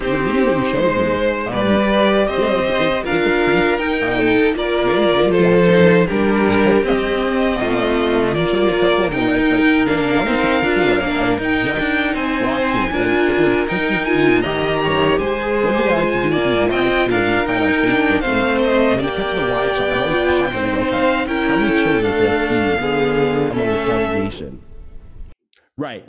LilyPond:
<<
  \new Staff \with { instrumentName = "violin" } { \time 4/4 \tempo 4 = 79 c''2 d''4 dis''4 | f''4 g''4 d''4 c''4 | ais'4 dis''2 d''4 | g''4 f''2 g''4 |
gis''2 g''8 gis''8 ais''4 | gis''2 g''8 f''8 g''4 | f''8 dis''8 g''2~ g''8 f''8 | g''4 f''2 e''4 | }
  \new Staff \with { instrumentName = "violin" } { \time 4/4 g'4 c''4 b'4 c''4 | ais'4. a'8 ais'4 a'4 | g'2 f'4 ais'4~ | ais'1 |
c''4 ais'2 dis''8 cis''8 | c''4. d''8 dis''8 ais'4. | c''4 d''2 c''4 | ais'8 a'4. gis'4 a'4 | }
  \new Staff \with { instrumentName = "viola" } { \time 4/4 dis'2 g'2 | f'4 dis'4 f'4. dis'8 | d'4 c'2 f'4 | dis'4 d'8 dis'8 f'8 d'8 dis'4~ |
dis'4 f'4 dis'8 f'8 g'4~ | g'16 gis'8 g'16 f'2 dis'8 d'8 | c'4 g'4. f'8 dis'4 | e'4 a4 b4 cis'4 | }
  \new Staff \with { instrumentName = "cello" } { \time 4/4 c'4 gis4 g4 c'4 | d'4 dis'4 ais4 f4 | g4 c'4 a4 ais4 | dis'4 ais8 c'8 d'8 ais8 dis'8 d'8 |
c'4 d'4 dis'4 dis4 | gis4. ais8 c'8 d'8 dis'4 | a4 ais4 b4 c'4 | cis'4 d'4 d4 a4 | }
>>